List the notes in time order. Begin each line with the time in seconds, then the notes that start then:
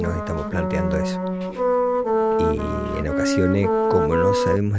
0.00 G#3
0.51 F#3
1.55 B3
2.03 A3
2.56 G#3
3.06 C#4
3.61 A3
4.09 B3